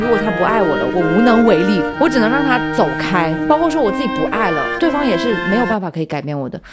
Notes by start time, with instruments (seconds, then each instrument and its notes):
0.00 tuba D#3, cello A#3, oboe G4, clarinet D#5
0.25 tuba F3, oboe G#4
0.47 tuba G3, cello D#4, oboe A#4
0.95 tuba G#3, oboe C5, clarinet F5
1.44 tuba A#3, cello D4, oboe A#4
1.91 tuba D#3, cello D#4, clarinet G5
3.37 tuba D#4
3.84 tuba C4, oboe C5
4.30 tuba A#3, cello F4, oboe D5
4.80 tuba C4, cello E4, oboe C5
5.28 tuba F3, cello F4, clarinet A5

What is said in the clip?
如果他不爱我了，我无能为力，我只能让他走开。包括说我自己不爱了，对方也是没有办法可以改变我的。